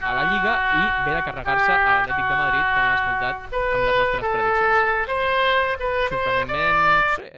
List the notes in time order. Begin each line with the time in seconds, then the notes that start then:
0.00 F#4
1.44 G4
2.08 F#4
3.52 B4
4.21 A4
5.07 C5
5.79 B4
6.10 C5
6.48 D5